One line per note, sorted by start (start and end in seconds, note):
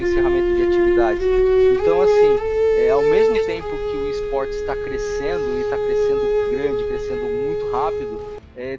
0.00 1.19 F4
1.19 1.79 F#4
1.79 2.38 G#4
2.38 3.58 A4
3.59 8.38 G#4